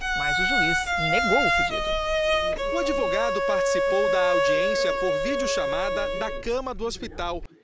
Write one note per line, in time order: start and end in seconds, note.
0.00 0.86 F#5
0.86 1.69 F5
1.69 2.55 D#5
2.57 6.43 C#5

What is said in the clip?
mas o juiz negou o pedido. O advogado participou da audiência por videochamada da cama do hospital.